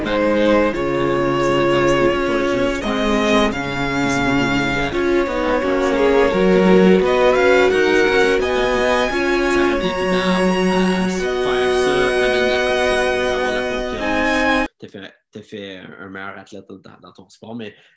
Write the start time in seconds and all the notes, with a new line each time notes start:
0.00 G#3 D#4 G#4 C5
0.73 C#3 F4 C#5
2.12 C#4
2.81 G#3 C4 D#5
3.51 C#3 C#4 F5
4.92 C#4 F4 C#5
5.26 B3 D#4
5.61 A#3 C#4 F#4
5.97 G#4
6.31 F#3 F#4 A#4
6.99 B3 B4 D#5
7.34 C#4 F5
7.69 D#4 A#4 F#5
8.08 C#4
8.39 B3 D#5 G#5
9.10 C#4 F4 C#5
9.80 F#3 F#4 A#5
11.18 B3 D#5 F#5
13.98 C4 D#4 G#5